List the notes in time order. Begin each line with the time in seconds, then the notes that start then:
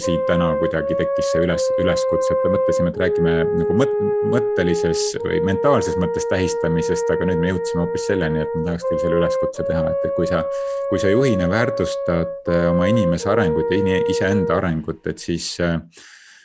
0.00 C5
0.75 C#5
1.49 C5
2.94 G#4
5.16 A#4
8.80 C5
9.54 C#5
12.45 C5
13.19 A#4